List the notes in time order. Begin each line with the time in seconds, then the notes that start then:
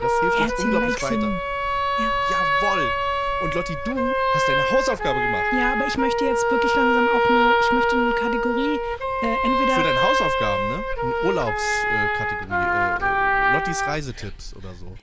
0.00 A#4
0.47 B4
0.99 C#5
3.95 C5
4.99 G#4
5.97 A#4
8.99 C5
10.96 A#4
11.45 G#4
12.49 F4
13.00 G4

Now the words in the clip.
Das hilft uns Herzchen, unglaublich weiter. Likeschen. Ja. Jawoll. Und Lotti, du hast deine Hausaufgabe gemacht. Ja, aber ich möchte jetzt wirklich langsam auch eine, ich möchte eine Kategorie, äh, entweder Für deine Hausaufgaben, ne? Eine Urlaubskategorie. Äh, Lottis Reisetipps oder so.